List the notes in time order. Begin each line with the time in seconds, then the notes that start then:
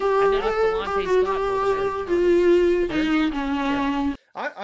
0.00 G4
0.41 A4
0.85 G4
1.05 F#4
1.25 G4
2.07 F4
2.89 D#4
3.31 C#4